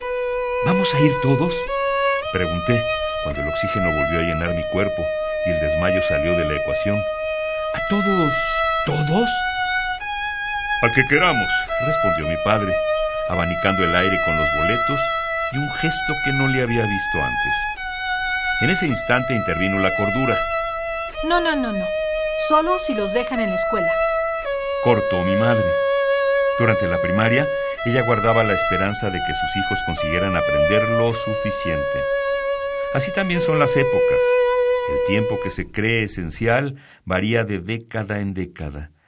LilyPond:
\new Staff \with { instrumentName = "violin" } { \time 4/4 \tempo 4 = 54 b'4. cis''8 dis''4 e''4 | dis''2. e''4 | fis''4 gis''4 fis''8 e''8 dis''4 | e''2 fis''4 gis''4 |
fis''4 e''2 dis''4~ | dis''4 e''4 cis''2~ | cis''4 e''4 fis''4 d''4 | cis''2 b'2 | }